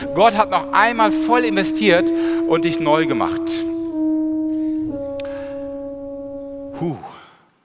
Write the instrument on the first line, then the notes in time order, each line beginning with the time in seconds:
tuba
0.00 C#4
0.96 D#4
1.97 E4
3.89 D#4
4.89 C#4